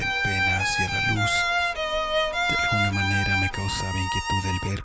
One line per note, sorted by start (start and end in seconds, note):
0.00 0.59 G5
0.59 0.88 G#5
0.88 1.16 G5
1.16 1.75 F5
1.75 2.32 D#5
2.32 2.91 F5
2.92 3.51 G5
3.53 4.69 A#5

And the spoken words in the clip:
en pena hacia la luz. De alguna manera me causaba inquietud el ver